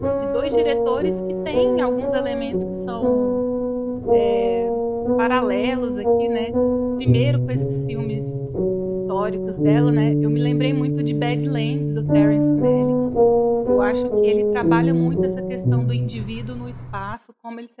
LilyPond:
\new Staff \with { instrumentName = "tuba" } { \time 4/4 \tempo 4 = 119 cis'4 ais4 fis4 b4 | cis'4 fis4 b2 | ais2 b2 | ais4 b4 b,4 cis4~ |
cis4 fis2 d4~ | d1 | d'4 b4 ais4 b4 | gis4 e4 fis4 b,4 | }